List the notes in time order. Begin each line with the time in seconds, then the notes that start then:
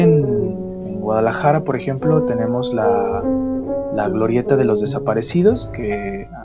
0.00 A3
0.21 G#3
0.37 F#3
2.02 B3
2.81 A#3
3.22 C4
3.66 C#4
4.04 F#3
4.44 G#3
4.84 C#3